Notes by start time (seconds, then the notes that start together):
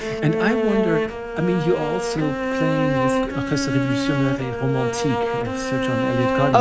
0.00 A3
1.09 A#3
2.20 C4
3.30 C#4
4.39 A#3
5.45 C4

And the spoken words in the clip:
And I wonder, I mean, you're also playing with Orchestre Révolutionnaire et Romantique of Sir John Eliot Gardiner.